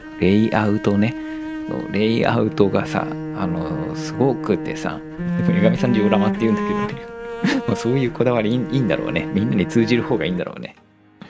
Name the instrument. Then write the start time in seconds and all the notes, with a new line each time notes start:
cello
0.00 D#4
2.31 D#3
5.18 F3
5.76 G3
6.36 G#3
6.90 A#3
8.07 D#3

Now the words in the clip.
レイアウトね。レイアウトがさあのすごくてさでも江上さんジオラマって言うんだけどね。もうそういうこだわりいいんだろうね。みんなに通じる方がいいんだろうね。